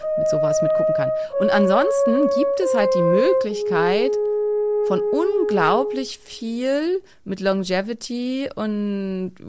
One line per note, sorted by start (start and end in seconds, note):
0.00 1.30 D#5
1.30 2.60 C#5
2.60 3.47 C5
3.48 6.09 G#4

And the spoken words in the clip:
mit sowas mitgucken kann. Und ansonsten gibt es halt die Möglichkeit, von unglaublich viel mit Longevity und